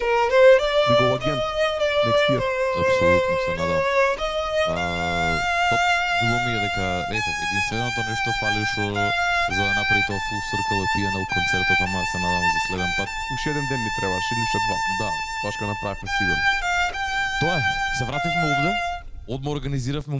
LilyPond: \new Staff \with { instrumentName = "violin" } { \time 4/4 \tempo 4 = 101 ais'8 c''8 d''4 dis''4 d''4 | c''2 cis''4 dis''4 | f''1 | gis''4 g''2 f''4 |
g''4 a''2 g''4 | a''4. g''8 a''2~ | a''2. g''4 | f''8 g''2 f''4. | }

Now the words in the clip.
we go again next year. Апсолутно се надам. А, топ. Мило ми е дека, ете, единственото нешто фали што за да направи тоа full circle е PNL концертот, ама се надам за следен пат. Уште еден ден ни требаш или уште два. Да, Тоа што направивме сигурно. Тоа е. Се вративме овде. Одма организиравме,